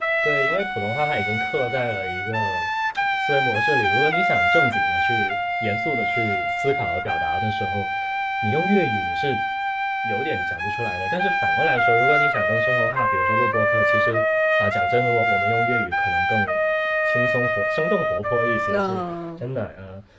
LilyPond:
\new Staff \with { instrumentName = "trumpet" } { \time 4/4 \tempo 4 = 102 e''4 fis''2. | a''4 g''4 gis''8 g''8 f''4 | g''4 f''2. | g''1~ |
g''2 gis''4 g''4 | f''4 dis''4 c''4 d''4 | dis''4 f''2 g''4 | dis''2. d''4 | }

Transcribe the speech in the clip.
对，因为普通话它已经刻在了一个思维模式里。如果你想正经的去、严肃的去思考和表达的时候，你用粤语你是有点讲不出来的。但是反过来说，如果你想更生活化，比如说录播课，其实啊，讲真，如果我们用粤语，可能更轻松活、生动活泼一些，嗯是真的。啊，